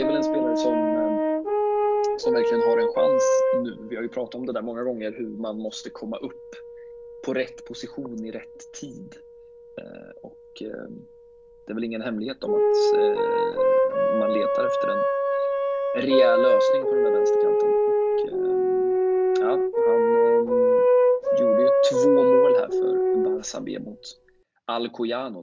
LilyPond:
\new Staff \with { instrumentName = "horn" } { \time 4/4 \tempo 4 = 82 dis'2 gis'4 ais'4 | c''4 ais'2.~ | ais'1~ | ais'1~ |
ais'4 gis'4 ais'8 c''8 cis''4~ | cis''2 c''4 gis'4~ | gis'4 fis'2 ais'4 | b'4 cis''4 b'4 fis'4 | }